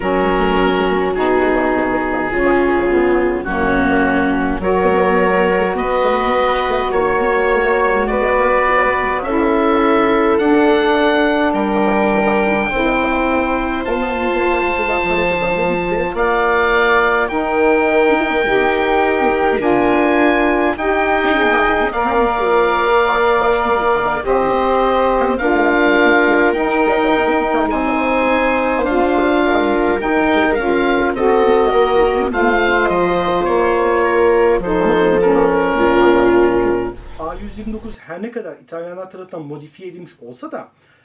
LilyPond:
<<
  \new Staff \with { instrumentName = "oboe" } { \time 4/4 \tempo 4 = 52 ais'4 gis'2 fis'4 | cis''4 dis''4 cis''4 d''4 | e''4 fis''4 g''2 | a''2 f''4 g''4~ |
g''4 gis''4 g''4 f''4~ | f''4 dis''4 f''4 g''4 | gis''4 f''4 g''8 f''8 dis''4 | f''8 dis''8 cis''4 c''8 ais'4. | }
  \new Staff \with { instrumentName = "viola" } { \time 4/4 fis'2 f'4 cis'4 | ais'4 b'4 cis''4 b'4 | a'2 ais'4 c''4~ | c''2 d''4 ais'4~ |
ais'2 dis''4 d''4~ | d''4 c''4 ais'2 | c''4. ais'4. a'8 ais'8 | c''4. ais'8 a'4 f'4 | }
  \new Staff \with { instrumentName = "saxophone" } { \time 4/4 cis'4 dis'4 cis'8 b8 ais4 | fis'1 | e'4 d'2 e'4 | f'2. dis'4 |
g'4 f'4 g'8 gis'8 ais'4~ | ais'4 g'4 f'4 dis'4~ | dis'4 f'4 dis'8 f'8 fis'4 | f'2 dis'8 cis'4. | }
  \new Staff \with { instrumentName = "bassoon" } { \time 4/4 fis4 b,4 cis4 fis,4 | fis4 b4 ais4 b4 | cis'4 d'4 g4 c'4 | f'4 f4 ais4 dis4 |
dis'4 d'4 dis'4 ais4~ | ais4 c'4 d'4 dis'4 | c'4 d'4 dis'8 cis'8 c'8 ais8 | a8 f8 ais4 f4 ais,4 | }
>>